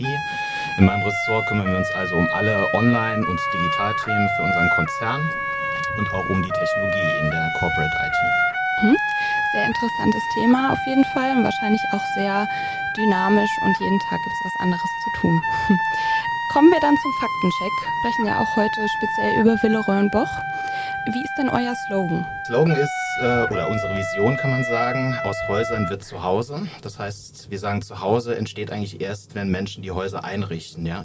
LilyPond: \new Staff \with { instrumentName = "trumpet" } { \time 4/4 \tempo 4 = 74 gis''4 f''4 dis''2 | cis''4 f''4 cis''2 | dis''4 fis''4 f''8 fis''8 gis''4 | ais''4 g''2. |
a''4 ais''2 a''4 | ais''4 c'''4 ais''8 a''4. | g''1 | fis''4 e''2. | }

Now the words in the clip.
In meinem Ressort kümmern wir uns also um alle Online- und Digitalthemen für unseren Konzern und auch um die Technologie in der Corporate IT. Mhm. Sehr interessantes Thema auf jeden Fall und wahrscheinlich auch sehr dynamisch und jeden Tag gibt es was anderes zu tun. Kommen wir dann zum Faktencheck. Wir sprechen ja auch heute speziell über Willeroy und Boch. Wie ist denn euer Slogan? Slogan ist, äh, oder unsere Vision kann man sagen, aus Häusern wird zu Hause. Das heißt, wir sagen, zu Hause entsteht eigentlich erst, wenn Menschen die Häuser einrichten, ja,